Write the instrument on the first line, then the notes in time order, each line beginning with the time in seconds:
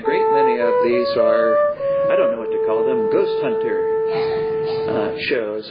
horn
0.03 A4
0.59 B4
0.90 C#5
1.16 D5
1.76 C#5
2.36 A4